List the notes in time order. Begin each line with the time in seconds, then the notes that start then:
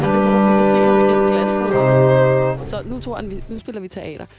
0.00 G3 D4 G4 B4
1.70 C3 D#4 C5